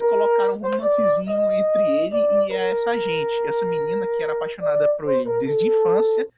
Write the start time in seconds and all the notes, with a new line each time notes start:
0.00 A#4
0.62 C5
0.82 D5
1.26 D#5
2.11 D5
2.49 A#4
4.60 D5
5.05 C5
5.25 A#4
5.45 A4